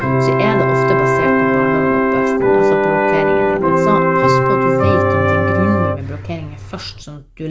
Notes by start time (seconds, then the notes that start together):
0.00 C3 E4 G4 C5
1.23 C4
2.40 G3 D4 B4
3.59 E3 C4 C5
4.22 C3
4.79 G2 D5